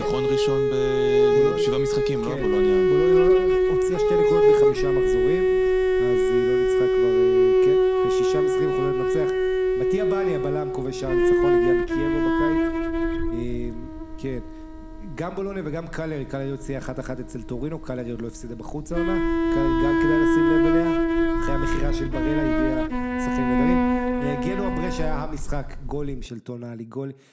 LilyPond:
\new Staff \with { instrumentName = "viola" } { \time 4/4 \tempo 4 = 76 gis'2. fis'4~ | fis'4 gis'4 fis'2~ | fis'1~ | fis'2 f'4 e'4~ |
e'4 dis'2.~ | dis'1 | e'1 | dis'4 b2. | }